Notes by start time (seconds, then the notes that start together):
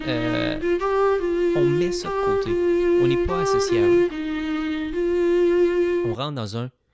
0.00 D#4
0.61 F4
0.80 G4
1.19 F4
2.04 G4
2.46 F4
3.28 G4
3.68 F4
4.10 D#4
4.92 F4